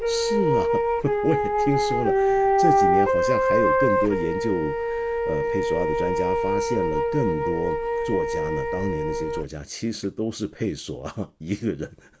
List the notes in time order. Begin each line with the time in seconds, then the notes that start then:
0.00 A#4
1.03 G#4
2.04 G4
3.05 C5
4.09 A#4